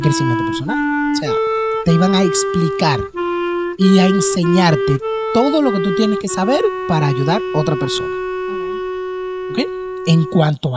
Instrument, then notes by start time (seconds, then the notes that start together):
clarinet
0.00 E4
0.65 D4
1.23 A4
1.85 G4
3.13 F4
3.78 G4
4.40 F4
4.67 G4
4.99 A4
5.61 G4
6.25 F#4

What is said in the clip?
crecimiento personal. O sea, te iban a explicar y a enseñarte todo lo que tú tienes que saber para ayudar a otra persona. En cuanto